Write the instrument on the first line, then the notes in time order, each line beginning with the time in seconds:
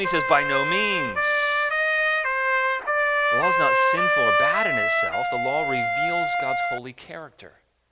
trumpet
0.03 C5
1.15 D5
1.70 D#5
2.24 C5
2.86 D5
3.42 C5
3.96 D5
4.53 E5
5.11 F5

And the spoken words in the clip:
He says, By no means. The law is not sinful or bad in itself. The law reveals God's holy character.